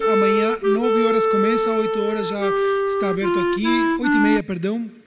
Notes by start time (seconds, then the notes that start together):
0.00 A4
0.61 G4
0.79 A4
2.38 G4
3.20 F4
3.61 E4
4.00 D4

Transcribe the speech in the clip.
Amanhã, 9 horas começa, 8 horas já está aberto aqui, 8 e meia, perdão,